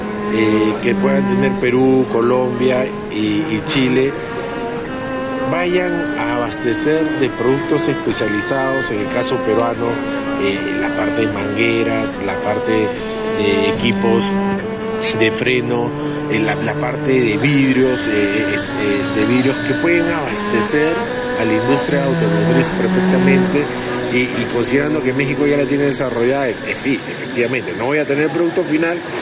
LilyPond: \new Staff \with { instrumentName = "cello" } { \time 4/4 \tempo 4 = 74 gis4 g4 gis2 | dis4 ais4 c'4 d'4 | dis'4 e'4 f'4 c'4 | cis'4 d'4 cis'4 b4 |
a4 g4 a4 d4~ | d2 d'4 cis'4 | d'4 gis8 ais8 b4 e4 | fis4 b,2. | }